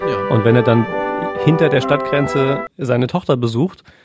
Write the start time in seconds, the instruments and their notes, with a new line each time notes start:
0.00 tuba G3, trombone G4, horn B4, trumpet D5
0.44 tuba A3, horn A4
0.88 tuba B3, trombone D4, horn G4
1.34 tuba G3, trombone B3
1.79 tuba C4, trombone C4, trumpet E5
2.23 tuba B3, trombone E4